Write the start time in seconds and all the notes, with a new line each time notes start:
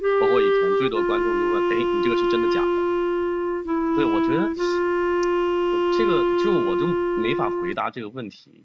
0.00 G4
0.92 F4
3.64 E4
4.55 F4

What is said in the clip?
包括以前最多观众就问：“哎，你这个是真的假的？”对我觉得，这个就我就没法回答这个问题。